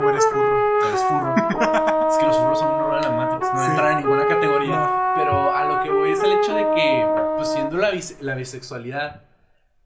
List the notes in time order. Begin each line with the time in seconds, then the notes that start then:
0.00 G#4
0.16 A4
0.32 G#4
0.92 F#4
1.22 E4
1.56 D#4
3.40 F#4
4.04 G#4
4.66 F#4
5.88 G4
6.19 G#4
6.49 D#4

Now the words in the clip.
O eres furro. O eres furro. es que los furros son un rol en la Matrix. No Sí. entran en ninguna categoría. No. Pero a lo que voy es el hecho de que, pues siendo la, bis- la bisexualidad.